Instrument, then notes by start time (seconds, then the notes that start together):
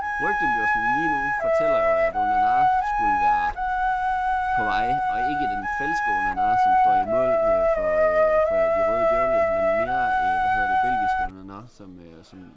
flute
0.00 G#5
1.40 E5
2.12 F#5
2.81 G#5
3.55 F#5
5.62 G#5
6.33 F#5
7.05 E5
7.75 D#5
8.44 E5
9.85 F#5